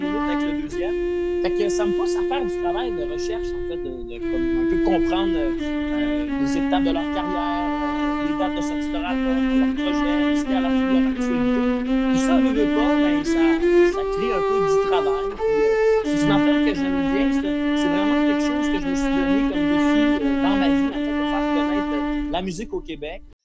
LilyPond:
\new Staff \with { instrumentName = "viola" } { \time 4/4 \tempo 4 = 86 d'4 f'2.~ | f'2 e'2 | d'4 cis'4 d'2~ | d'4 c'4 d'4 c'4 |
b4 c'4 d'4 e'8 f'8 | g'2 a'4 d'4 | cis'4 d'2 cis'4 | d'4 cis'4 d'2 | }